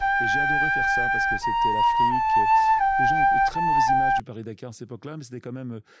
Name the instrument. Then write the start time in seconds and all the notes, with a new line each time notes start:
flute
0.00 G5
1.41 A#5
2.11 A5
2.79 G5
3.54 A5
3.87 G5